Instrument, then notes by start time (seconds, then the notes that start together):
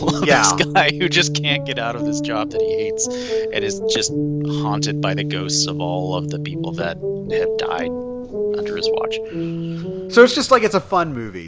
tuba
0.00 D3
1.47 C#4
1.98 D4
2.52 A3
3.03 B3
3.27 A3
3.56 G3
3.80 A3
4.08 D3
6.52 E3
6.76 F#3
7.00 G3
7.28 A3
7.77 B3
8.32 G#3
8.80 A3
9.31 E3
9.82 F#3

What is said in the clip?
Yeah. this guy who just can't get out of this job that he hates and is just haunted by the ghosts of all of the people that have died under his watch So it's just like it's a fun movie.